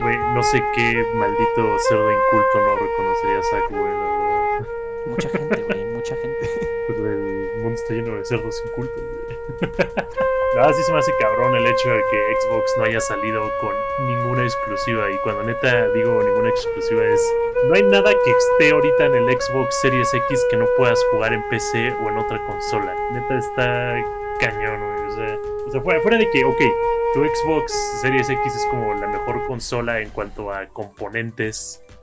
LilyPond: \new Staff \with { instrumentName = "flute" } { \time 4/4 \tempo 4 = 65 gis'4 ais'4 c''4 ais'4 | gis'4 ais'2.~ | ais'2. c''4~ | c''2 cis''2~ |
cis''4 b'4 ais'4 b'4~ | b'4 cis''4 b'4 gis'4~ | gis'1 | ais'2 gis'2 | }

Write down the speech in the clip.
Güey, no sé qué maldito cerdo inculto no reconocería a Sackboy, la verdad. Mucha gente, güey, mucha gente. Pues el mundo está lleno de cerdos incultos, güey. Nada, sí se me hace cabrón el hecho de que Xbox no haya salido con ninguna exclusiva. Y cuando neta digo ninguna exclusiva es. No hay nada que esté ahorita en el Xbox Series X que no puedas jugar en PC o en otra consola. Neta está cañón, güey. O sea, o sea fuera, fuera de que, ok, tu Xbox Series X es como la mejor consola en cuanto a componentes,